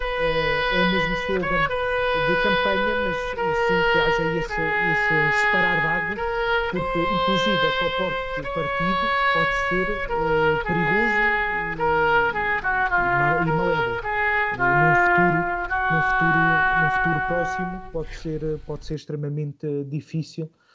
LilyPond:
\new Staff \with { instrumentName = "oboe" } { \time 4/4 \tempo 4 = 107 b'2~ b'8 cis''8 b'4~ | b'2 ais'2 | gis'2. ais'4 | c''2. cis''4~ |
cis''2 ais'4 gis'4~ | gis'4 ais'4 gis'8 fis'8 f'4 | ais'4 gis'4 f'2 | fis'1 | }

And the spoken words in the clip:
uh, ou o mesmo slogan de campanha, mas assim que haja esse, esse separar de águas, porque inclusive para o próprio partido pode ser uh, perigoso e, e, malévolo. Uh, num futuro num futuro num futuro próximo pode ser pode ser extremamente difícil